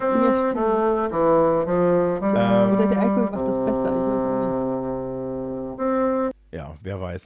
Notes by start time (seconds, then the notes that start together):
0.00 C4
0.54 A3
1.10 E3
1.65 F3
2.20 G3
3.33 C3
5.77 C4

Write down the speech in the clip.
Ja, stimmt. Tja, ähm, oder der Alkohol macht das besser, ich weiß auch nicht. Ja, wer weiß.